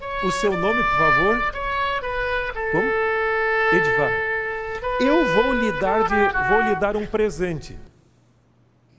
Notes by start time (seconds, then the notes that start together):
0.00 C#5
0.51 D5
1.53 C#5
2.02 B4
2.54 A4
4.82 B4
5.85 A4
6.09 G4
6.33 F#4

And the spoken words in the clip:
o seu nome, por favor? Como? Edvar. Eu vou lhe dar, de, vou lhe dar um presente.